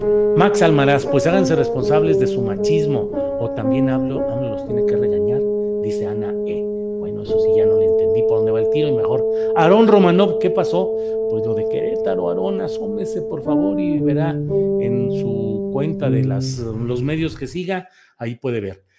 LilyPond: \new Staff \with { instrumentName = "tuba" } { \time 4/4 \tempo 4 = 116 gis2 cis'8 c'8 ais8 gis8 | g4 gis4 cis'4 c'4 | cis'4 gis2.~ | gis2 a2~ |
a1~ | a1~ | a2 d'4 d4 | g2. c4 | }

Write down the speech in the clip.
Max Almaraz, pues háganse responsables de su machismo o también hablo, AMLO los tiene que regañar, dice Ana E. Bueno, eso sí, ya no le entendí por dónde va el tiro y mejor. Aarón Romanov, ¿qué pasó? Pues lo de Querétaro, Aarón, asómese por favor y verá en su cuenta de las, los medios que siga, ahí puede ver.